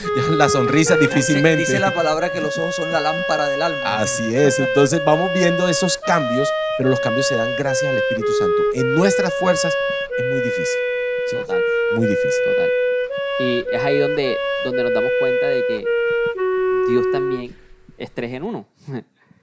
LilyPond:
\new Staff \with { instrumentName = "clarinet" } { \time 4/4 \tempo 4 = 110 gis'4. ais'8 c''2 | cis''1 | c''4 cis''2 dis''4~ | dis''8 cis''4. c''4 gis'4 |
ais'8 b'8 cis''4. b'4.~ | b'4 ais'4 b'2 | cis''4 b'4 cis''4 b'4~ | b'4 ais'4 fis'2 | }